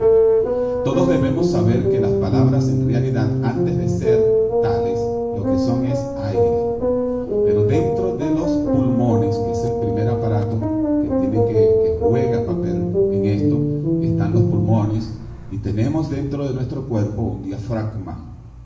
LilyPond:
\new Staff \with { instrumentName = "tuba" } { \time 4/4 \tempo 4 = 130 a4 b4 c'4 f4 | g4 c2~ c8. f16~ | f8. a4 ais2 c'16~ | c'8. cis'4 ais4 b4 gis16~ |
gis8. ais4 dis'8 d'8 c'4 ais16~ | ais2. dis'8 d'8 | c'8 ais8 a4 ais4 f4 | g4 d4 e4 f4 | }